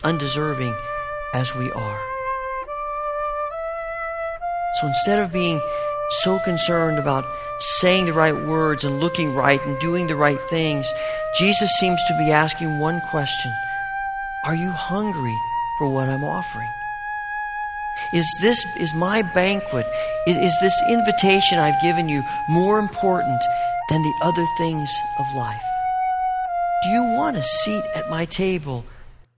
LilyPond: \new Staff \with { instrumentName = "flute" } { \time 4/4 \tempo 4 = 68 d''2 c''4 d''4 | e''4 f''4 d''4 e''4 | d''2 c''2 | dis''4 f''4 g''2~ |
g''4 ais''4 gis''2~ | gis''2 dis''4 f''4 | g''4 gis''4 f''4 ais''4 | gis''4 fis''4 f''4 dis''4 | }